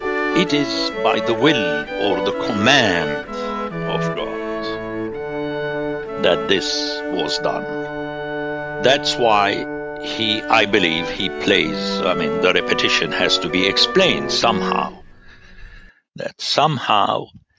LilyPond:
<<
  \new Staff \with { instrumentName = "oboe" } { \time 4/4 \tempo 4 = 129 d''4 e''2 fis''4 | g''8 fis''8 e''4 fis''4 e''4 | d''4 cis''2 fis''4~ | fis''4 e''4 fis''2~ |
fis''1~ | fis''2. g''4 | fis''4 e''2 d''4 | e''4 d''2 cis''4 | }
  \new Staff \with { instrumentName = "horn" } { \time 4/4 a'4. b'8 cis''4 d''4 | b'4. a'4. b'4 | gis'4 a'2.~ | a'1~ |
a'1~ | a'2. b'4 | fis'4 b'4 a'4 fis'4~ | fis'2 f'4 fis'4 | }
  \new Staff \with { instrumentName = "horn" } { \time 4/4 fis'4 e'4 a'2 | d'4 e'4 d'4 b4 | e'2. d'4~ | d'4 cis'4 d'2~ |
d'1~ | d'1~ | d'2 cis'4 b4 | cis'4 b8 ais8 gis4 ais4 | }
  \new Staff \with { instrumentName = "cello" } { \time 4/4 d'4 cis'4 a4 d'4 | b4 cis'4 d'4 gis4 | e4 a4 a,4 d4~ | d4 a4 d'2 |
d1~ | d2 d'4 b4 | a4 g4 a4 b4 | ais4 b4 b,4 fis4 | }
>>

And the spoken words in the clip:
it is by the will or the command of God that this was done. That's why he, I believe, he plays. I mean, the repetition has to be explained somehow. That somehow